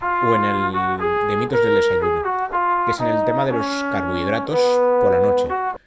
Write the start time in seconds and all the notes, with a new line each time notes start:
0.01 F4
0.73 F#4
0.99 G#4
1.52 A#4
2.01 G#4
2.24 F#4
2.52 F4
2.98 D#4
3.50 C#4
4.49 B3
5.49 F#4